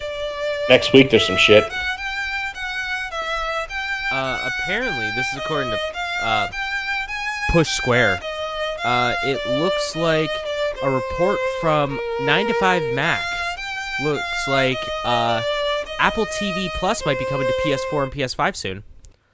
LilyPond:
\new Staff \with { instrumentName = "violin" } { \time 4/4 \tempo 4 = 106 d''2 e''4 fis''8 g''8~ | g''8 fis''4 e''4 g''4 fis''8~ | fis''8 g''4 dis''4 f''4 g''8~ | g''8 gis''4 g''8 f''8 dis''4 f''8~ |
f''8 d''4 dis''4 d''8 c''4~ | c''4 ais'2 f''4 | g''4 f''4 dis''4 d''4 | dis''2 c''2 | }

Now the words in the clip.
Next week, there's some shit. Uh, apparently, this is according to uh, Push Square. Uh, it looks like a report from 9 to 5 Mac. Looks like uh, Apple TV Plus might be coming to PS4 and PS5 soon.